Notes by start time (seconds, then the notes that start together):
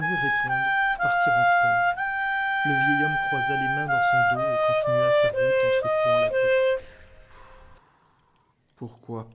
0.00 G#5
0.48 G5
0.98 F5
1.95 G5
3.87 F5
4.35 D#5
4.83 D5
5.33 C5
5.81 D#5
6.30 C5